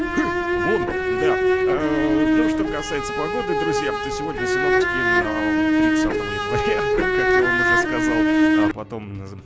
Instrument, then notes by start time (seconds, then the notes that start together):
cello
0.00 F4
0.90 F#4
1.79 D#4
2.64 G#4
4.37 F#4
4.81 F4
5.22 D#4
6.11 G#4
7.01 F#4
7.42 F4
7.83 D#4